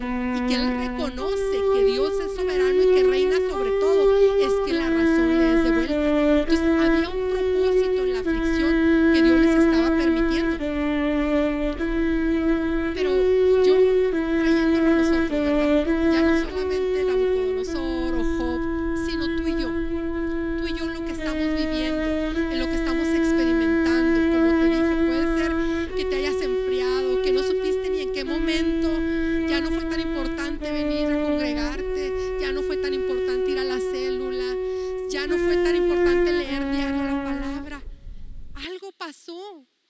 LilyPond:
\new Staff \with { instrumentName = "viola" } { \time 4/4 \tempo 4 = 51 b4 g'4 fis'4 g'4 | e'4 d'8 e'8 fis'4 e'4~ | e'4 d'4 e'4 fis'4 | e'4 d'8 e'8 fis'4 e'4~ |
e'2 dis'4 e'4~ | e'2 fis'2 | e'2 d'4 fis'4~ | fis'2 f'4 cis'4 | }